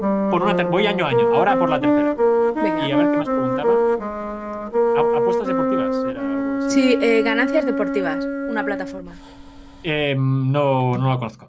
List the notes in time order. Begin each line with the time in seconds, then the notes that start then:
0.00 G3
0.36 F3
1.09 A#3
1.46 C4
1.79 D4
2.16 A#3
2.54 D#4
2.90 D4
3.24 C4
3.61 A#3
3.98 G#3
4.72 A#3
5.43 C4
6.14 C#4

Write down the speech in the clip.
por una voy año a año, ahora por la tercera. Y a ver qué más preguntaba. ¿Apuestas deportivas? Era algo así. Sí, eh, ganancias deportivas, una plataforma. Em, no, no la conozco.